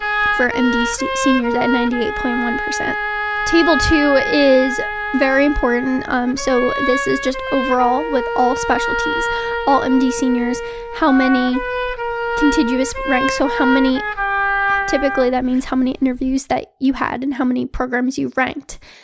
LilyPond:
\new Staff \with { instrumentName = "oboe" } { \time 4/4 \tempo 4 = 125 gis'4 ais'4 c''4 ais'4 | gis'1~ | gis'1~ | gis'4~ gis'16 cis''2 c''8.~ |
c''16 ais'2.~ ais'8.~ | ais'2. fis'4 | b'4 ais'2 c''4 | ais'4 gis'8 g'2~ g'8 | }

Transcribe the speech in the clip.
for MD seniors at 98.1%. Table 2 is very important. Um, so this is just overall with all specialties, all MD seniors, how many contiguous ranks. So how many typically that means how many interviews that you had and how many programs you ranked